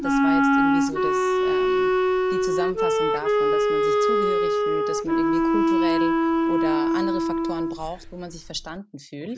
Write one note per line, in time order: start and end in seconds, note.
0.00 0.91 C#4
0.92 2.74 F#4
2.74 3.19 A4
3.21 5.03 G#4
5.04 7.77 E4